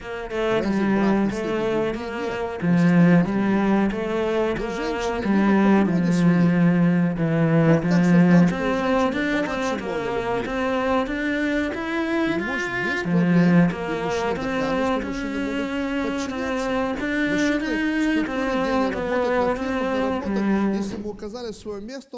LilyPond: \new Staff \with { instrumentName = "cello" } { \time 4/4 \tempo 4 = 92 ais8 a8 g4 a4 ais4 | f4 g4 a4 ais4 | g4 f2 e4 | f4 c'4 d'8 c'8 ais4 |
c'4 d'4 e'4 f'4 | f4 ais4 c'4 cis'4~ | cis'4 c'4 d'4 dis'4 | c'4 b4 c'4 g4 | }